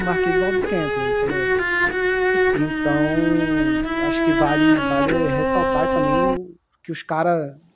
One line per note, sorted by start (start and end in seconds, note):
0.00 0.62 F#4
0.64 1.28 G#4
1.30 1.58 F#4
1.58 1.90 F4
1.90 2.54 F#4
2.56 3.84 D#4
3.84 4.46 E4
4.46 4.77 D#4
4.77 5.09 C#4
5.11 6.37 C4